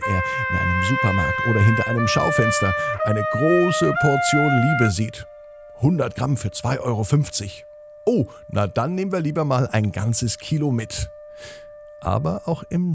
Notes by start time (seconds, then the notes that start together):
0.01 C5
1.97 D5
2.98 D#5
3.94 F5
4.92 D5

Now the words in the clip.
er in einem Supermarkt oder hinter einem Schaufenster eine große Portion Liebe sieht. 100 Gramm für 2,50 Euro. Oh, na dann nehmen wir lieber mal ein ganzes Kilo mit. Aber auch im